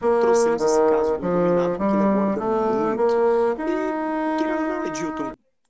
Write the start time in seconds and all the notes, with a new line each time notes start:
0.01 A#3
0.58 D#3
1.21 F3
1.78 G3
2.38 A3
2.96 A#3
3.57 D#4